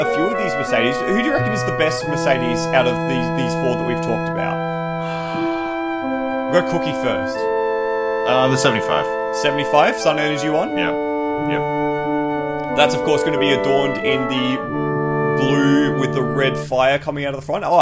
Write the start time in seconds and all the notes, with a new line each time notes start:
0.00 A#3 F#4 C#5 F#5
0.34 E5
0.66 B3 B4 D#5
1.37 B2
2.00 E3 E4 G#5
4.36 G5
5.35 E4
6.01 C4 C5
7.33 A3 A5
9.99 C#5 G5
10.34 F#5
10.67 D4 A4
11.37 D3
12.03 D4
12.35 C#4
12.68 B3 B4
13.02 A3
13.34 G3 E5
13.99 A3 C#4 A4
14.36 D5
14.65 D3 A3 F#4